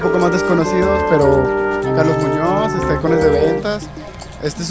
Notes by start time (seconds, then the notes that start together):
0.00 A3 D4 G4 A#4
0.28 G3
0.59 F#3 D4 A4 C5
1.21 G3 G4 A#4
1.82 C3 D#4 A4
2.40 D3 D4 F#4
2.76 C4
3.03 G3 A#3 D4 G4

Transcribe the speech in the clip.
poco más desconocidos, pero Carlos Muñoz, este, de Ventas. Este es